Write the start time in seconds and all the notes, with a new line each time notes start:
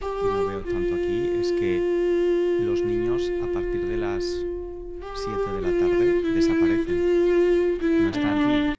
0.01 G4
0.64 F4
5.01 G4
5.62 F4
6.23 E4
6.86 F4
7.80 E4
8.13 D4